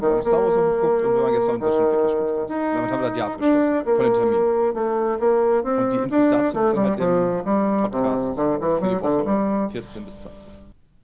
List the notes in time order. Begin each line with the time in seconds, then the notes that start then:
0.00 D#3
0.24 A#3
1.59 D#3
2.48 D#4
3.39 D4
3.85 A#3
4.73 A3
5.19 A#3
5.63 C4
6.10 D4
6.54 A3
6.74 G3
6.98 F3
7.44 G3
7.90 C3
8.36 D3
8.60 E3
8.80 F#3
9.01 D3
9.25 G3